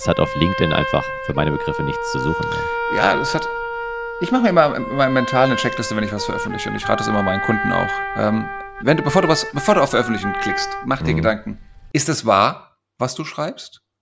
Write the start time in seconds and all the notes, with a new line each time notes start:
0.00 C5
1.34 A#4
4.77 C5
6.15 A#4
6.48 G#4
6.81 G4
8.85 A4
9.54 G4
9.90 F#4
10.21 G4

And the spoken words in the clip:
es hat auf LinkedIn einfach für meine Begriffe nichts zu suchen. Ne? Ja, das hat, ich mache mir immer meine mentale Checkliste, wenn ich was veröffentliche und ich rate das immer meinen Kunden auch. Ähm, wenn du, bevor du was, bevor du auf Veröffentlichen klickst, mach dir mhm. Gedanken, ist es wahr, was du schreibst?